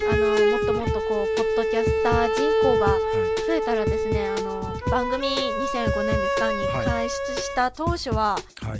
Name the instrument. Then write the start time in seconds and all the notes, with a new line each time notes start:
violin
0.00 G#4
0.83 A4
4.81 B4
5.20 C#5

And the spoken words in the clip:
あの、もっともっとこう、ポッドキャスター人口がはい。増えたらですね、あの、番組2005年ですか？にはい開出した当初は、はい。